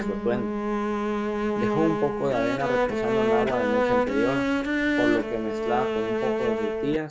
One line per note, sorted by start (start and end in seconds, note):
0.00 2.31 G#3
2.31 2.60 C#4
2.60 2.89 B3
2.89 3.47 A3
3.50 4.07 B3
4.07 4.64 C#4
4.64 5.21 D4
5.21 6.94 A3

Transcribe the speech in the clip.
su atuendo. Dejó un poco de avena reposando en agua la noche anterior, por lo que mezclada con un poco de frutilla